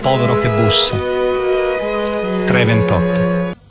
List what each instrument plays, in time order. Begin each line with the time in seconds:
0.00 cello G#3, viola G#4, violin B4 E5
0.46 cello A#3
0.88 cello B3, viola F#4, violin D#5
1.35 cello A#3
1.78 cello G#3, viola G#4
2.22 cello F#3
2.65 cello F3, violin C#5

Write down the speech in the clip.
povero che bussa. 3,28.